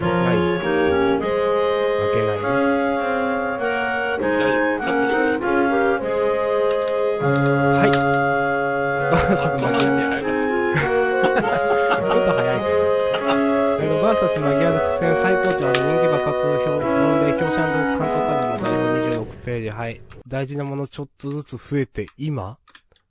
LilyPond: <<
  \new Staff \with { instrumentName = "clarinet" } { \time 4/4 \tempo 4 = 100 cis''2 dis''2 | f''2 fis''4 gis''4 | fis''4 f''4 dis''2 | f''1 |
fis''4 gis''4 fis''4 f''4 | dis''2 e''4 dis''4 | e''4 fis''4 dis''2 | e''4 fis''4 e''4 dis''4 | }
  \new Staff \with { instrumentName = "horn" } { \time 4/4 ais'8 gis'8 g'4 c''2 | cis''2. c''4 | ais'4 gis'8 ais'8 c''2 | cis''1~ |
cis''4 gis'4 ais'8 c''8 cis''4~ | cis''4 c''4 cis''4 c''4 | cis''2 b'2~ | b'2. ais'4 | }
  \new Staff \with { instrumentName = "clarinet" } { \time 4/4 f'4 dis'8 cis'8 gis'2~ | gis'2 ais'4 dis'4 | cis'8 dis'8 f'8 g'8 gis'2~ | gis'1 |
cis'4 dis'8 f'8 fis'4 gis'4 | ais'4 gis'2.~ | gis'4 fis'2. | e'4 dis'8 cis'8 b4 dis'4 | }
  \new Staff \with { instrumentName = "double bass" } { \time 4/4 f4 ais4 gis2 | cis'4 c'4 ais4 gis4 | ais8 c'8 cis'4 gis2 | cis2. b4 |
ais4 c'4 ais4 gis4 | fis4 gis4 cis'4 gis4 | cis'8 b8 ais4 b2 | cis'4 dis'4 gis4 fis4 | }
>>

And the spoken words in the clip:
ないよね。揚げないね。大丈夫？カットしてもいいよ。はい。バーサスマギアズ、早かったか。ちょっと早いかな。えっと、バーサスマギアズ付箋最高潮あの人気爆発表、音で表紙関東カラーの大蔵26ページ。はい。大事なものちょっとずつ増えて、今？